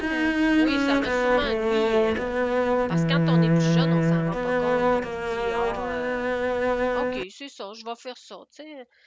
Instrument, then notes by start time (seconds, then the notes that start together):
cello
0.00 D#4
0.67 C#4
1.05 B3
1.43 A3
2.17 B3
2.89 E3
4.32 B3
5.03 A#3
5.75 B3